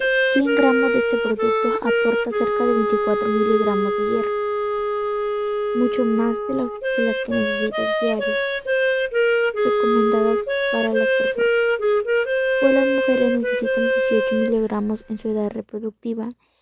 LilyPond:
\new Staff \with { instrumentName = "clarinet" } { \time 4/4 \tempo 4 = 132 c''4 ais'2 a'4 | ais'4 gis'2.~ | gis'1~ | gis'2. c''4 |
cis''4 dis''4 cis''4 c''4 | ais'4 gis'2 cis''4 | c''4 ais'4 gis'8 ais'8 c''4~ | c''4. b'8 c''2 | }